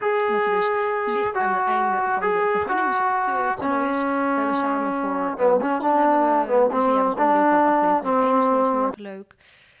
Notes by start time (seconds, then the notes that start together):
0.01 G#4
1.34 F#4
2.21 G#4
2.68 F#4
3.61 C#4
5.37 B3
5.61 C#4
5.82 D4
6.47 B3
6.71 C4
7.17 D4
8.03 C4